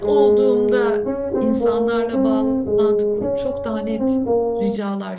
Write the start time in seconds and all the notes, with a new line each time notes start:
0.01 G#3
1.05 C#4
1.34 C4
1.60 A#3
2.12 C4
2.65 G#3
3.21 C#4
3.98 C4
4.26 A#3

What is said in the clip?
olduğumda insanlarla bağlantı kurup çok daha net ricalar